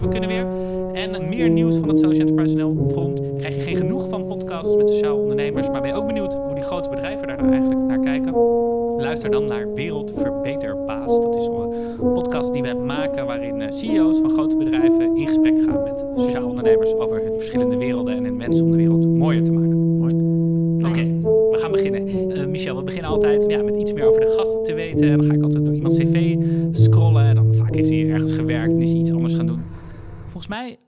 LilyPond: \new Staff \with { instrumentName = "tuba" } { \time 4/4 \tempo 4 = 65 fis4. e8 dis4 cis4 | fis4 gis4 cis'2 | c'4 ais4 gis4 cis'4 | ais4 b4 cis'4 dis'4 |
e'8 dis'8 cis'8 b8 a4 b4 | e2. a8 g8 | fis4 gis4 a4 d4 | e4 a,4 dis4 e4 | }